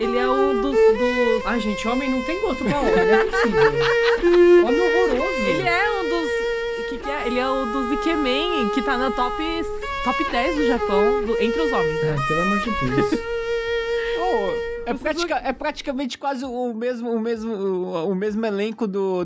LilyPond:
\new Staff \with { instrumentName = "viola" } { \time 4/4 \tempo 4 = 128 g'4. a'8 b'4 c''4~ | c''2 a'4 ais'8 a'8 | ais'4 f'4 ais'4 c''4 | ais'2. gis'4~ |
gis'1~ | gis'4 cis''4 c''8 ais'8 gis'4 | ais'2 dis''4 cis''8 gis'8 | ais'1 | }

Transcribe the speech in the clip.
ele é um dos. dos Ai, gente, homem não tem gosto pra homem, não é possível. homem horroroso. ele é um dos. O que, que é? Ele é um dos Ikemen que tá na top, top 10 do Japão, do- entre os homens. né? Ai, pelo amor de Deus. Ô, é, pratica- é praticamente quase o mesmo, o mesmo, o, o mesmo elenco do,